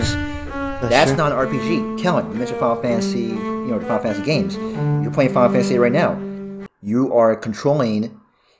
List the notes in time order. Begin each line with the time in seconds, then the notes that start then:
0.00 D4
0.48 C#4
0.96 G#3
1.40 A3
2.37 A#3
2.87 G3
3.34 A3
3.82 B3
4.06 D4
4.30 G3
4.53 A3
4.75 D3
5.22 G3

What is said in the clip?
use. That's That's, not an RPG. Kellen, you mentioned Final Fantasy, you know, the Final Fantasy games. You're playing Final Fantasy right now. You are controlling